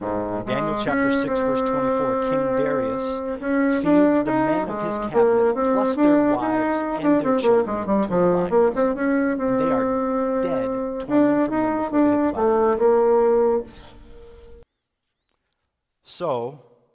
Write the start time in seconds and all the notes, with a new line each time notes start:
0.00 G#2
0.46 G#3
0.85 C#4
1.26 C4
3.40 C#4
3.83 D4
4.25 D#4
4.67 G#3
5.13 A#3
5.54 C4
5.95 D4
6.40 D#4
7.02 D4
7.23 C4
7.42 A#3
7.65 G#3
7.85 G3
8.09 F3
8.49 A#3
8.75 C4
8.95 C#4
9.37 C4
11.08 D4
11.49 D#4
11.91 D4
12.35 A3
12.78 A#3